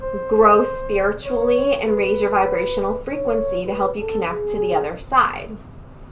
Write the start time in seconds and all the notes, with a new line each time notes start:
0.00 C5
1.22 C#5
1.84 B4
3.08 C#5
3.65 B4
3.99 A4
4.27 G#4